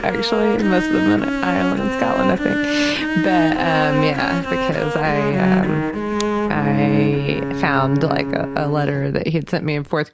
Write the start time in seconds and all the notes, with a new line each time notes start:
0.00 A#3
0.61 D#4
1.19 C#4
1.77 C4
2.37 D4
2.98 D#4
3.55 C4
4.16 C#4
4.44 C4
4.75 A#3
5.07 G#3
5.33 F#3
5.65 D#3
5.93 G#3
6.53 G#2
7.14 C#3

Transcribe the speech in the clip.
actually, most of them in Ireland and Scotland, I think. But um yeah, because I um I found like a, a letter that he had sent me in fourth